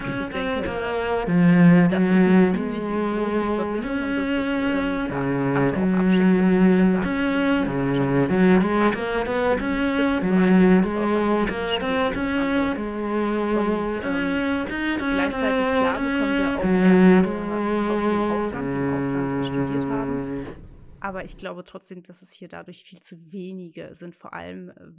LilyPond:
\new Staff \with { instrumentName = "cello" } { \time 4/4 \tempo 4 = 94 cis'8 c'8 ais4 f4 fis4 | gis2 cis'2 | cis4 fis2 cis'4 | cis4 fis8 gis8 ais8 b8 cis'4 |
fis4 gis4 ais8 c'8 cis'4 | gis2 cis'4 dis'8 cis'8 | c'4 cis'4 fis4 gis4~ | gis4 cis2. | }